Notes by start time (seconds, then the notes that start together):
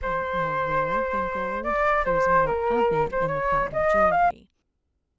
0.02 C5
1.63 D5
2.05 C5
2.46 A#4
3.11 C5
3.27 C#5
3.72 D#5
4.11 F5